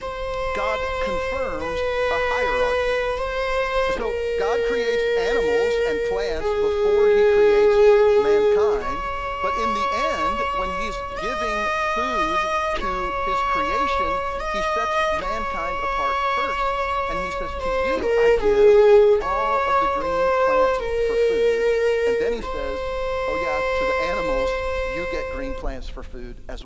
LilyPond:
\new Staff \with { instrumentName = "viola" } { \time 4/4 \tempo 4 = 75 c''2 b'2 | c''4 ais'2. | gis'2. cis''4~ | cis''2 dis''2 |
cis''2 dis''4 cis''4~ | cis''2 c''8 ais'8 gis'4 | cis''4 c''4 ais'2 | c''1 | }